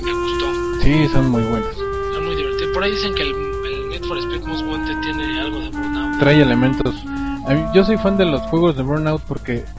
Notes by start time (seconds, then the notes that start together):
0.00 F4
0.87 E4
1.31 A4
1.76 G4
3.98 F4
4.41 D#4
5.70 D4
7.01 C#4
7.40 A3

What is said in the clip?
me gustó. Sí, son muy buenos. Son muy divertidos. Por ahí dicen que el, el Need for Speed Most Wanted tiene algo de Burnout. Trae elementos. A mí- yo soy fan de los juegos de Burnout porque